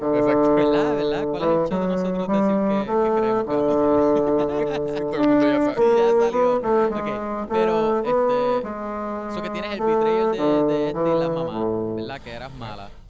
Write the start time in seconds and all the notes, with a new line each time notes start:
0.00 D3
1.38 E3
1.70 F#3
2.27 G3
2.86 A3
3.45 D3
5.15 D4
5.76 A#3
6.30 B3
6.62 A3
6.89 G#3
7.48 A3
8.03 B3
8.63 G#3
9.77 A3
10.36 D3
10.93 E3
11.50 A2